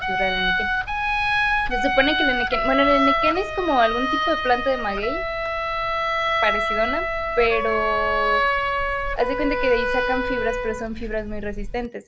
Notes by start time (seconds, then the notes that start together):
0.00 F#5
0.87 G#5
1.70 F#5
2.50 E5
3.34 D#5
5.02 E5
7.49 C#5
9.17 B4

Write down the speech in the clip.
fibra del enequén. Se supone que el enequén, bueno, el enequén es como algún tipo de planta de maguey, parecidona, pero haz de cuenta que de ahí sacan fibras, pero son fibras muy resistentes.